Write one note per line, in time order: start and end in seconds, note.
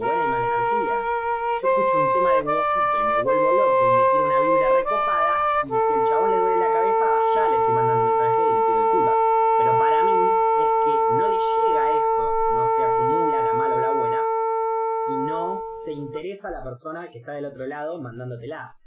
0.00 1.62 A#4
1.62 2.43 C5
2.45 3.24 D5
3.24 4.84 C5
4.84 5.65 D5
5.68 16.22 A4